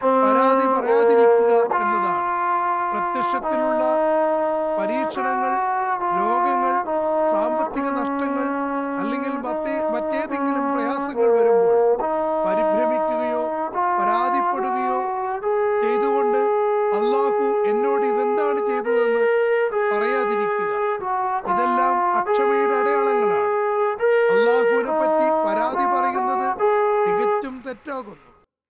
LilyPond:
\new Staff \with { instrumentName = "trombone" } { \time 4/4 \tempo 4 = 70 c'4 ais4 f'2 | dis'2 fis'4 f'4 | dis'4 cis'2 dis'4 | cis'4 ais4 dis'2 |
f'4 fis'4 gis'2~ | gis'2 ais'4 gis'4~ | gis'8 fis'8 f'4 gis'2 | ais'4 dis'4 f'8 fis'8 gis'4 | }